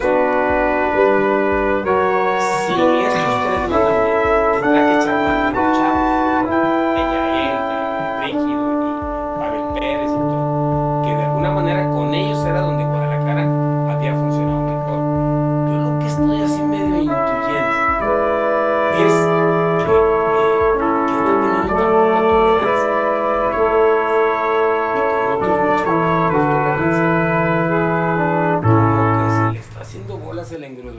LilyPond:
<<
  \new Staff \with { instrumentName = "trumpet" } { \time 4/4 \tempo 4 = 65 b'2 cis''4 d''4 | e''4 fis''8 g''8 a''4 g''4~ | g''4 fis''2.~ | fis''1~ |
fis''2~ fis''8 e''4 d''8~ | d''4. cis''4 a'4 d''8~ | d''4. cis''2 d''8 | cis''8 b'2~ b'8 a'4 | }
  \new Staff \with { instrumentName = "saxophone" } { \time 4/4 fis'4 b'4 ais'4 b'4 | a'2 b'2 | a'1~ | a'1~ |
a'2.~ a'8 b'8~ | b'8 gis'4 a'4 e'4 a'8~ | a'8 b'4 a'2~ a'8~ | a'2 gis'4 e'4 | }
  \new Staff \with { instrumentName = "trombone" } { \time 4/4 d'2 fis'2 | e'4 d'8 e'8 fis'4 e'4~ | e'4 d'2.~ | d'1~ |
d'2~ d'8 e'4.~ | e'2~ e'8 cis'4 a8~ | a8 e'2. d'8 | e'8 fis'8 e'4. d'8 cis'4 | }
  \new Staff \with { instrumentName = "tuba" } { \time 4/4 b4 g4 fis4 b4 | cis'4 d'4 dis'4 e'4 | cis'4 d'2 d4~ | d1~ |
d4. d'4 cis'4 gis8~ | gis8 e4 a4. g8 fis8~ | fis8 gis4 a4. cis'8 fis8 | e8 d8 e2 a,4 | }
>>